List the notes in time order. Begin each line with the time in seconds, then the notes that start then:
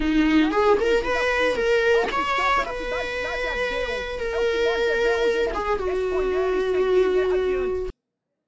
0.00 D#4
0.51 G#4
0.80 A#4
1.04 B4
1.55 A#4
2.11 C#5
2.65 B4
4.19 A#4
5.54 G#4
5.78 F#4